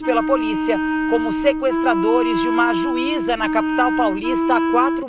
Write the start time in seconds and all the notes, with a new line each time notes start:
0.00 D#4
1.66 E4
3.36 D#4
4.20 E4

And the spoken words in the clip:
pela polícia como sequestradores de uma juíza na capital paulista há quatro